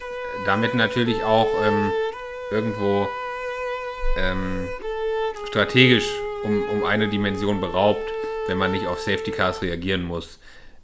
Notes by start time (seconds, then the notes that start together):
0.00 B4
1.05 A4
2.12 B4
4.82 A4
5.34 G#4
7.49 A4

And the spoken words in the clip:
Damit natürlich auch ähm, irgendwo ähm, strategisch um, um eine Dimension beraubt, wenn man nicht auf Safety Cars reagieren muss.